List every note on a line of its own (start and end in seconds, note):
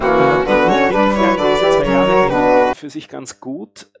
0.00 0.43 E3
0.00 0.45 A#3
0.00 0.44 C#4
0.00 0.46 F#4
0.44 0.90 D3
0.44 0.68 B3
0.44 0.89 F#4
0.44 0.69 B4
0.68 0.91 C#4
0.68 0.91 C#5
0.89 1.36 G3
0.89 1.14 D4
0.89 1.81 B4
0.89 1.14 B4
1.14 1.37 E4
1.14 1.37 C#5
1.36 1.59 D3
1.36 1.59 F#4
1.36 1.83 D5
1.59 1.83 E3
1.59 1.82 G4
1.83 2.29 F#3
1.83 2.06 C#4
1.83 2.29 A#4
1.83 2.29 C#5
2.06 2.29 F#4
2.29 2.73 B2
2.29 2.73 D4
2.29 2.73 F#4
2.29 2.73 B4